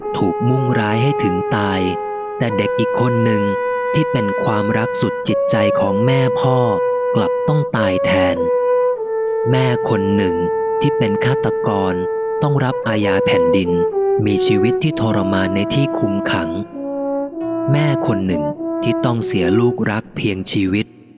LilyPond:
\new Staff \with { instrumentName = "horn" } { \time 4/4 \tempo 4 = 97 gis'1 | b'1~ | b'8 cis''4 b'2~ b'8~ | b'8 cis''4 b'4 a'4.~ |
a'1~ | a'8 b'16 cis''16 b'4 a'8 g'8 fis'4 | e'2. cis'4 | e'4. d'8 e'4 fis'4 | }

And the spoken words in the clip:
ถูกมุ่งร้ายให้ถึงตายแต่เด็กอีกคนหนึ่งที่เป็นความรักสุดจิตใจของแม่พ่อกลับต้องตายแทนแม่คนหนึ่งที่เป็นฆาตกรต้องรับอาญาแผ่นดินมีชีวิตที่ทรมานในที่คุมขังแม่คนหนึ่งที่ต้องเสียลูกรักเพียงชีวิต